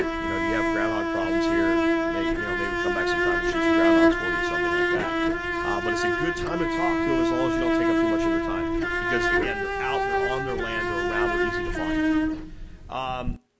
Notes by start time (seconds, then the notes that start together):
0.00 E4
2.36 F4
3.53 E4
4.11 F4
5.02 E4
5.31 F4
6.47 E4
8.82 F4
9.43 G4
10.59 F4
11.74 D#4